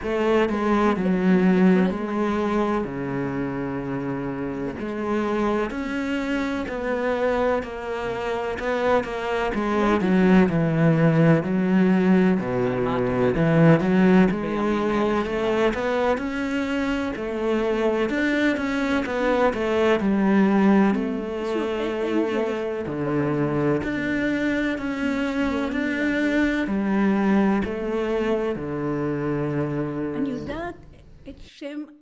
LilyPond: \new Staff \with { instrumentName = "cello" } { \time 4/4 \tempo 4 = 63 a8 gis8 fis4 gis4 cis4~ | cis4 gis4 cis'4 b4 | ais4 b8 ais8 gis8 fis8 e4 | fis4 b,4 e8 fis8 gis4 |
a8 b8 cis'4 a4 d'8 cis'8 | b8 a8 g4 a2 | d4 d'4 cis'4 d'4 | g4 a4 d2 | }